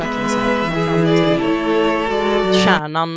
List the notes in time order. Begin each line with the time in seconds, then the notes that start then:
0.00 G#3 B3 B4 E5
0.67 E3 E4
0.74 G#4
1.04 D5
1.37 A3 A4 C#5
2.07 G#3 F#4 D5
2.43 F#3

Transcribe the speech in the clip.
verkligen så här komma fram till kärnan